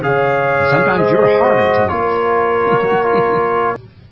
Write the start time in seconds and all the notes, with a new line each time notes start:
0.00 C#3 G#4 C#5 F5
0.92 G#3 C5 D#5
1.43 F#4
1.88 A#3 F4 A#4 C#5
2.82 F#4
3.05 F4